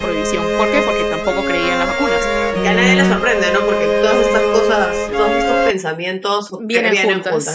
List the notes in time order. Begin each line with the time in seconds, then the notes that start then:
0.00 G#3 G#4 C5 D#5
1.24 C#5 F5
1.31 C#4
1.60 C4
1.89 A#3 A#4
2.21 G#3
2.55 F#3 D#5
3.16 G#3 G#4 C5
5.11 C#4 C#5 F5
5.44 C5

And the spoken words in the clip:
prohibición. ¿Por qué? Porque tampoco creía en las vacunas que a nadie le sorprende, ¿no? Porque todas estas cosas, todos estos pensamientos vienen, juntas.